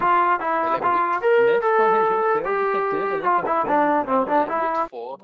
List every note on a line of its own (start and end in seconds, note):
0.00 0.40 F4
0.40 0.80 E4
0.82 1.21 F4
1.21 1.61 A#4
1.61 2.42 A4
2.45 3.23 G4
3.23 3.43 F4
3.46 3.66 E4
3.67 4.06 D4
4.06 4.26 C4
4.27 4.47 D4
4.48 4.88 E4